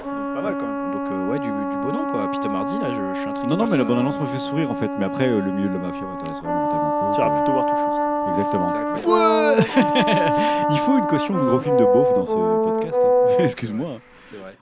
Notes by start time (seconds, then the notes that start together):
0.00 C#4
6.44 D4
9.02 A3
9.72 D4
11.31 C4
11.62 B3
12.24 A3
12.88 B3